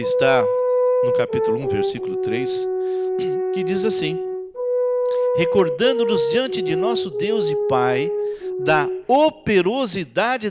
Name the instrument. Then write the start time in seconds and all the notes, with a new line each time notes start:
horn
0.00 B4
1.29 A4
1.62 G4
1.96 F#4
4.54 B4
5.81 A#4
6.45 F#4
7.09 G#4
8.40 F#4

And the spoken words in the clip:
está no capítulo 1, versículo 3 que diz assim: recordando-nos diante de nosso Deus e Pai da operosidade